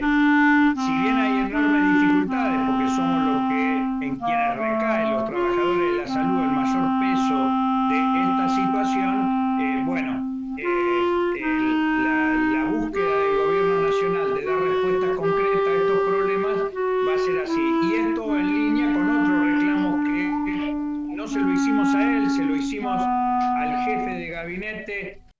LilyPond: \new Staff \with { instrumentName = "clarinet" } { \time 4/4 \tempo 4 = 79 d'4 c'4 d'4 c'4~ | c'4. ais8 a4 f'4 | c'1~ | c'2 f'4 dis'4~ |
dis'4 g'2 fis'4 | g'2 fis'4 e'4 | d'1 | cis'2 b2 | }